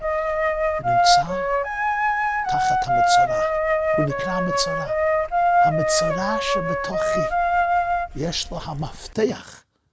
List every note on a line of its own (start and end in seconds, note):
0.00 0.81 D#5
0.83 1.23 F5
1.27 1.63 C#5
1.63 2.44 G#5
2.44 2.84 F#5
2.86 3.26 F5
3.26 4.07 D#5
4.08 4.86 C#5
4.86 5.26 D#5
5.30 5.71 F5
5.71 6.09 D#5
6.09 6.90 C#5
6.90 7.29 D#5
7.29 8.10 F5